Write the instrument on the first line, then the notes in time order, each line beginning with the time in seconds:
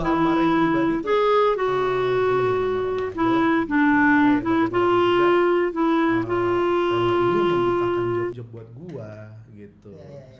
clarinet
0.02 E4
1.04 G#4
1.55 F#4
3.14 E4
3.67 D4
4.42 E4
4.71 F4
5.72 E4
6.26 F4